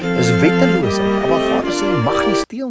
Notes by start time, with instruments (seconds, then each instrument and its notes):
0.00 cello F3, viola C4, violin A4 F5
0.81 cello G3, viola A#3, violin G4 D#5
1.23 cello A3, viola C4
1.62 cello A#3, viola D4, violin F4 D5
2.06 viola E4, violin G4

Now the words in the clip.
is wetteloosheid. Abba Vader sê jy mag nie steel